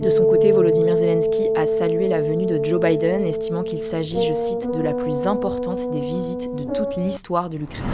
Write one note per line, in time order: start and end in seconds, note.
0.00 4.10 A3
4.14 4.62 A#3
4.62 6.67 B3
6.67 7.17 C#4